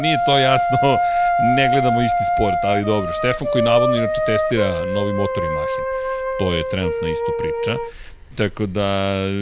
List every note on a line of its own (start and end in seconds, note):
0.00 2.81 F5
2.81 3.38 D#5
3.43 3.95 D5
3.95 4.52 D#5
4.54 6.79 C5
6.79 7.92 A#4